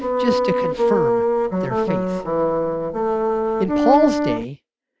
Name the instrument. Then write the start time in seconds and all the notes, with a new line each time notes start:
bassoon
0.00 B3
0.76 A#3
1.50 F#3
1.68 A3
1.86 F#3
2.24 E3
2.92 A3
3.66 D4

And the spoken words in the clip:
just to confirm their faith. In Paul's day,